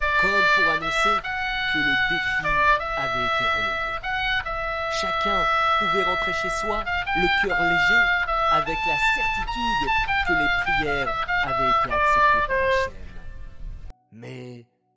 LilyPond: \new Staff \with { instrumentName = "oboe" } { \time 4/4 \tempo 4 = 149 d''2 e''4 fis''4~ | fis''2 d''4 e''4~ | e''2 fis''4 e''4~ | e''1~ |
e''4 f''8 g''4 f''4.~ | f''8 e''4 a''2 ais''8~ | ais''8 a''8 g''8 f''4 g''8 f''8 e''8 | f''8 e''4 d''4. c''4 | }